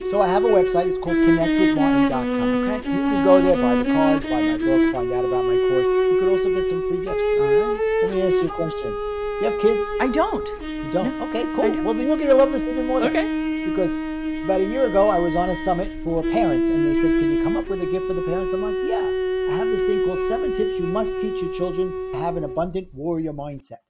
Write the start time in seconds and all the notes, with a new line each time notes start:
0.00 F#4
1.07 E4
1.41 D#4
1.76 C#4
2.10 B3
2.84 C#4
3.53 B3
3.84 C#4
4.24 D#4
4.59 E4
4.94 F#4
7.07 G#4
7.76 A4
8.10 F#4
8.48 G#4
10.60 D#4
16.22 E4
17.66 F#4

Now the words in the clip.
So, I have a website. It's called connectwithmartin.com. Okay. You could go there, buy the cards, buy my book, find out about my course. You could also get some free gifts. All right. Let me ask you a question. Do you have kids? I don't. You don't? No, okay, cool. do. Well, then you're going to love this even more. then. Okay. Because about a year ago, I was on a summit for parents and they said, Can you come up with a gift for the parents? I'm like, Yeah. I have this thing called Seven Tips You Must Teach Your Children to Have an Abundant Warrior Mindset.